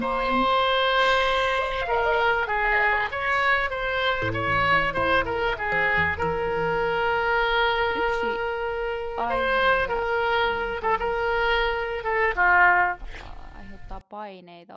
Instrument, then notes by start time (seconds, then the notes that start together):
oboe
0.00 C5
1.88 A#4
2.47 G#4
3.11 C#5
3.69 C5
4.33 C#5
4.93 C5
5.25 A#4
5.58 G#4
6.17 A#4
9.29 C5
9.88 A#4
10.82 A4
10.99 A#4
12.03 A4
12.35 F4